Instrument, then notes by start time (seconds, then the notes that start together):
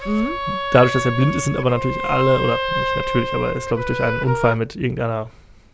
oboe
0.00 C#5
1.67 C5
3.76 B4
4.26 A#4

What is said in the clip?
Mhm. Dadurch, dass er blind ist, sind aber natürlich alle, oder nicht natürlich, aber er ist, glaube ich, durch einen Unfall mit irgendeiner